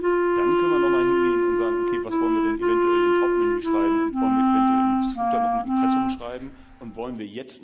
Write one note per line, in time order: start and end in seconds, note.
0.00 2.05 F4
2.07 2.58 E4
2.59 3.61 F4
3.61 4.11 E4
4.11 5.13 C4
5.13 5.64 A#3
5.64 6.15 C4